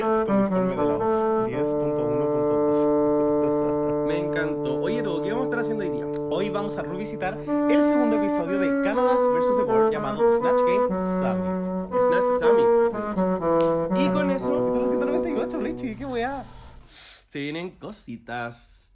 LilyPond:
\new Staff \with { instrumentName = "bassoon" } { \time 4/4 \tempo 4 = 121 a8 g8 fis8 d8 a4 d4~ | d1~ | d1~ | d2. d'4~ |
d'4 cis'4 b4. a8 | gis8 ais8 b4 fis2 | b4 ais4 gis8 fis8 e4 | fis4 b,2. | }